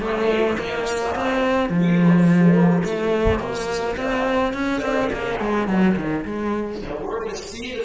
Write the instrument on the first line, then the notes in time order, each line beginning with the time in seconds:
cello
0.00 A3
0.58 A#3
1.15 C4
1.69 F3
2.84 A3
3.39 A#3
3.96 C4
4.53 C#4
4.81 C4
5.12 A#3
5.40 G#3
5.67 F#3
5.96 D#3
6.25 G#3